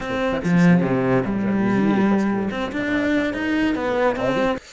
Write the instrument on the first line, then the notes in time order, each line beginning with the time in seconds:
cello
0.00 C4
0.44 F3
0.82 C3
1.24 G3
2.50 C4
2.72 D4
3.33 D#4
3.75 B3
4.16 C4